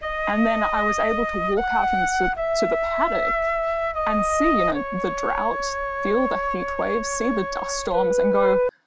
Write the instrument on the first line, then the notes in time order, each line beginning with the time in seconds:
flute
0.01 D#5
1.56 F#5
2.35 E5
3.93 D#5
4.73 C#5
7.92 B4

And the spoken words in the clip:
And then I was able to walk out into to the paddock and see, you know, the drought, feel the heat waves, see the dust storms, and go,